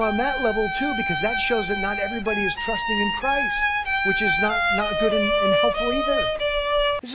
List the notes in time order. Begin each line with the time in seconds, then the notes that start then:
0.00 G5
2.25 G#5
2.56 A#5
3.21 G#5
3.85 G5
4.49 F5
4.80 D#5
5.11 D5
5.74 D#5
6.39 D5